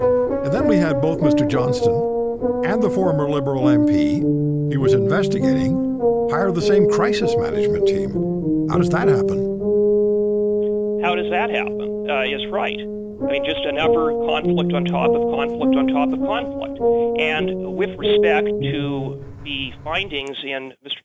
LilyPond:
\new Staff \with { instrumentName = "tuba" } { \time 4/4 \tempo 4 = 100 b8 cis'8 d'8 cis'8 d'8 b8 ais4 | b4 cis'4 d'4 d4 | g4 c'4 ais4 gis4 | ais8 gis8 g8 f8 dis8 f8 g4 |
gis1~ | gis2 cis'4 ais4 | f4 ais4 c'4 cis'4 | ais4 fis4 gis4 cis4 | }